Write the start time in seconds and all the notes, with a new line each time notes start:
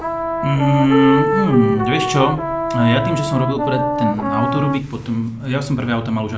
0.00 E4
0.58 D4
0.90 A4
1.49 G4
1.78 F#4
2.37 E4
3.56 D4
4.21 C#4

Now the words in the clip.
Mm, mm, vieš čo, ja tým, že som robil pre ten autorubik, potom, ja som prvý auto mal už